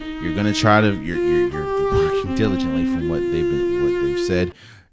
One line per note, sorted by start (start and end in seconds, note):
0.00 1.11 D#4
1.12 1.50 F4
1.52 2.25 G4
2.25 3.00 C4
3.00 4.50 F4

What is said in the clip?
you're gonna try to you're you're you're working diligently from what they've been what they've said.